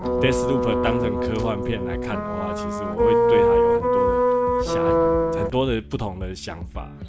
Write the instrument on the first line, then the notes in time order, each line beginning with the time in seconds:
bassoon
0.00 B2
2.11 G#3
2.96 A#3
3.80 B3
4.65 E3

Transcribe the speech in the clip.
Deathloop 当成科幻片来看的话，其实我会对它有很多的 遐很多的不同的想法。